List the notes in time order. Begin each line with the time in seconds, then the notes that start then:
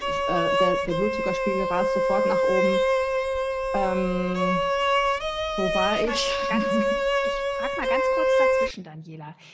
0.00 C#5
0.89 C5
4.34 C#5
5.20 D#5
6.08 C#5
7.82 C5